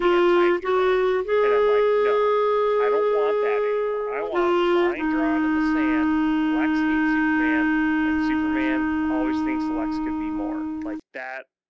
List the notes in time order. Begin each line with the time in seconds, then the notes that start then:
0.00 F4
0.62 F#4
1.24 G#4
4.32 F4
4.95 D#4